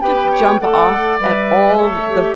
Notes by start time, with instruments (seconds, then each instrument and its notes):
0.00 bassoon B3, clarinet G4, oboe B4, flute G5
0.31 oboe C#5
0.59 bassoon A3, clarinet A4, oboe D5, flute F#5
1.19 bassoon G3, clarinet B4, flute E5
1.77 bassoon A3, clarinet A4, oboe C#5
2.09 clarinet G4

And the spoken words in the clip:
just jump off at all the